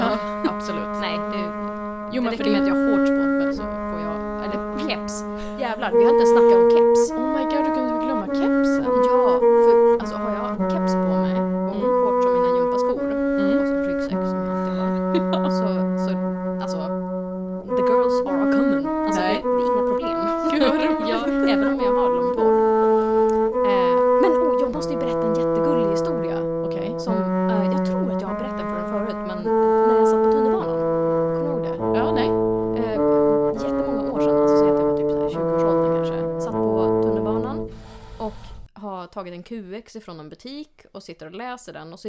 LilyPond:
\new Staff \with { instrumentName = "bassoon" } { \time 4/4 \tempo 4 = 51 gis2 cis'4 gis4~ | gis4 ais4 dis'4 cis'8 b8 | ais8 gis8 fis4 b4 cis'4 | fis2. b8 cis'8 |
dis'8 b8 e'8 dis'8 cis'8 b8 a4 | b4 e2 fis4 | gis4 a4 e4 a,4 | d8 cis8 d4 e4 a,4 | }